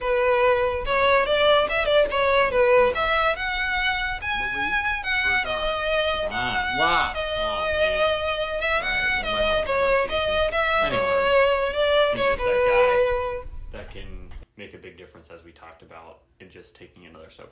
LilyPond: \new Staff \with { instrumentName = "violin" } { \time 4/4 \tempo 4 = 143 b'2 cis''4 d''4 | e''8 d''8 cis''4 b'4 e''4 | fis''2 gis''2 | fis''4 dis''2 fis''4~ |
fis''4 dis''2.~ | dis''8 e''8 fis''4 dis''4 cis''4 | dis''4 e''4 cis''2 | d''4 cis''8 b'2~ b'8 | }